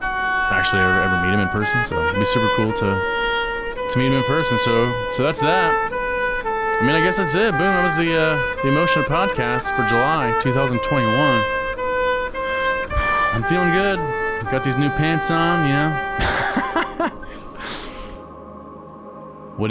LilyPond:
\new Staff \with { instrumentName = "oboe" } { \time 4/4 \tempo 4 = 112 fis'2. gis'8 ais'8 | b'4 ais'2 b'4~ | b'2 a'4 b'4 | a'2 g'4 b'4 |
c''4 b'8 a'8 g'4 a'8 b'8 | c''2 b'4 c''4 | d''4 g'4 a'4 g'4~ | g'1 | }